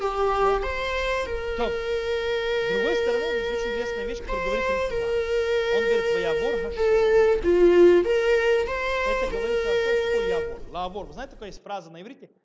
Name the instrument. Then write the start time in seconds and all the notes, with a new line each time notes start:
viola
0.00 G4
0.62 C5
1.25 A#4
4.28 C5
4.90 A#4
6.76 A4
7.43 F4
8.04 A#4
8.67 C5
9.31 A#4